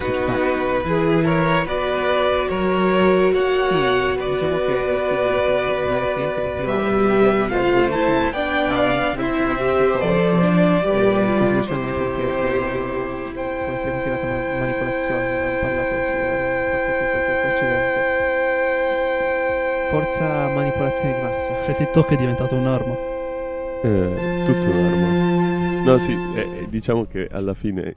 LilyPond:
<<
  \new Staff \with { instrumentName = "violin" } { \time 4/4 \tempo 4 = 72 b'4. cis''8 d''4 cis''4 | fis''4 d''2. | e''4 f''8 a''8 g''8 f''8 e''4 | d''2 c''2 |
g''1~ | g''1~ | g''1~ | g''4 a''2. | }
  \new Staff \with { instrumentName = "violin" } { \time 4/4 fis'4 gis'8 ais'8 b'4 ais'4 | cis''4 b'2.~ | b'4 c''4 d''4 c''4~ | c''4 b'4 g'2 |
c''1~ | c''1~ | c''1~ | c''1 | }
  \new Staff \with { instrumentName = "viola" } { \time 4/4 dis'4 e'4 fis'2~ | fis'1 | g'4 f'8 e'8 d'4 e'8 g'8 | a'8 d'8 g'8 f'8 e'2~ |
e'1~ | e'1~ | e'1~ | e'4 f'2. | }
  \new Staff \with { instrumentName = "cello" } { \time 4/4 b4 e4 b4 fis4 | ais4 b2. | g4 a4 b4 c'4 | f4 g4 c2 |
c'1~ | c'1~ | c'1~ | c'4 f2. | }
>>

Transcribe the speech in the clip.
società. Sì, diciamo che sì, ma è proprio l'idea di algoritmo ha un'influenza talmente forte eh, in questi social network che eh, può essere considerata man- manipolazione, ne avevamo parlato, sì, è vero, in qualche episodio precedente. Forza manipolazione di massa. Cioè, TikTok è diventato un'arma. Eh, tutto un'arma. No, sì, eh, eh, diciamo che alla fine